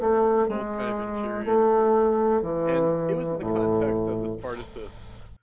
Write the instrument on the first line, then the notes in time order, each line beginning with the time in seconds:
bassoon
0.00 A3
0.48 G#3
1.44 A3
2.41 E3
3.40 A2